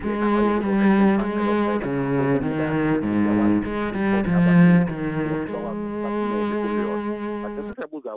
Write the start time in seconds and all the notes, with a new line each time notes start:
0.02 G#3
0.61 G3
1.19 G#3
1.83 C#3
2.41 D#3
3.01 G#2
3.64 G#3
3.93 G3
4.26 F3
4.87 D#3
5.47 G#3